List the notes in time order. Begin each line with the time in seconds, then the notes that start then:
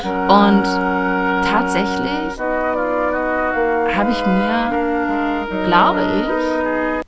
0.00 F#3 C#4 A#4 F#5
2.35 B3 D#4 F#4 D#5
2.75 F4 D5
3.11 F#4 D#5
3.51 A#3 F5
3.95 G#3 B4
4.67 A#3 D4 A#4
5.07 G#3
5.47 F#3 D#4 D#5
5.88 D4
6.25 B3 D#4
6.64 G#4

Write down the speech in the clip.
Und tatsächlich habe ich mir, glaube ich,